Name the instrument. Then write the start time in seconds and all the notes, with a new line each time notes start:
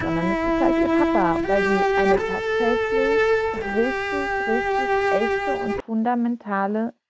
cello
0.00 E4
1.44 G4
2.17 A4
3.61 G4